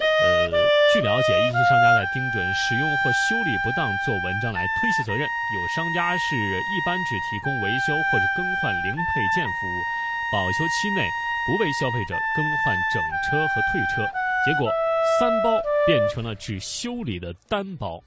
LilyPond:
\new Staff \with { instrumentName = "clarinet" } { \time 4/4 \tempo 4 = 119 dis''4 d''4 dis''4 f''4 | g''1~ | g''4 a''4 ais''2~ | ais''2~ ais''8. g''4~ g''16~ |
g''4.~ g''16 a''4 ais''4~ ais''16~ | ais''1 | a''2 g''2 | fis''4 e''2 d''4 | }